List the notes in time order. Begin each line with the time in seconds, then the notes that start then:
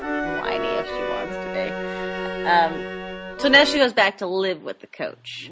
0.00 D4 F#4 A4 F#5
0.24 B4
0.42 A#3 C#5 E5
0.85 B3 B4 D5
1.26 F#3 A#4 C#5
3.36 B3 B4 D5
3.57 C#4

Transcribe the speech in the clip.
whiny if she wants to be. Um, so now she goes back to live with the coach.